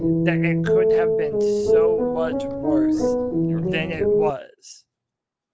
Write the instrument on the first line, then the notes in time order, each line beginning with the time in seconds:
tuba
0.00 E3
0.65 A3
1.32 G#3
1.66 A3
1.98 B3
2.31 C#4
2.63 D#4
2.99 B3
3.31 E3
3.63 F#3
3.99 G#3